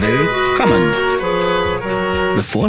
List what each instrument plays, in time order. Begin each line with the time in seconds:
0.00 bassoon G#3, clarinet G#4, oboe B4, flute D#5
0.30 clarinet F#4
0.59 bassoon A#3, clarinet F4, oboe A#4, flute C#5
0.92 clarinet F#4
1.18 bassoon F3, clarinet G#4, oboe B4
1.79 bassoon F#3, clarinet F#4, oboe A#4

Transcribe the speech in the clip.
willkommen! Bevor